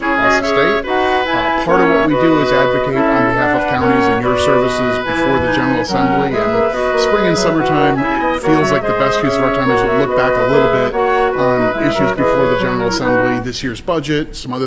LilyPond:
<<
  \new Staff \with { instrumentName = "flute" } { \time 4/4 \tempo 4 = 143 cis''8 dis''8 e''4 fis''4 gis''4 | fis''8 e''8 dis''2 e''4 | fis''2 d''4 dis''4 | gis''2 fis''4 e''4 |
dis''4. e''8 fis''4 gis''4 | fis''8 e''8 dis''4 e''4 fis''8 e''8 | dis''4 e''4 fis''4 dis''4 | e''4 dis''8 cis''4. b'4 | }
  \new Staff \with { instrumentName = "oboe" } { \time 4/4 gis'4 cis''4 b'2 | cis''4 b'2 a'4~ | a'8 b'8 cis''4 b'2~ | b'2 ais'4 b'4~ |
b'2. e''8 dis''8 | cis''4 c''4 cis''2 | b'2 cis''4 b'4~ | b'8 ais'8 b'4. ais'8 fis'4 | }
  \new Staff \with { instrumentName = "clarinet" } { \time 4/4 e'8 fis'8 gis'4 fis'4 e'4 | cis'4 fis'2 e'4 | d'4 cis'4 fis'2 | e'4 dis'4 cis'4 gis'4 |
fis'4 gis'4 fis'4 e'4 | fis'4 gis'2 fis'4~ | fis'4 gis'4 fis'2 | e'8 fis'8 gis'4 fis'8. e'16 dis'4 | }
  \new Staff \with { instrumentName = "bassoon" } { \time 4/4 cis'2 dis'4 e'4 | ais4 b2 cis'4 | d'4 ais4 b4 b,4 | e2 fis4 gis8 ais8 |
b8 ais8 gis8 fis8 e8 dis8 cis8 b8 | ais8 fis8 gis4 cis'4 ais4 | b4 ais8 gis8 ais4 b8 dis'8 | gis8 fis8 e4 fis4 b,4 | }
>>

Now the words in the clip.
across the state. Uh, part of what we do is advocate on behalf of counties and your services before the General Assembly. And spring and summertime, it feels like the best use of our time is to look back a little bit on issues before the General Assembly, this year's budget, some other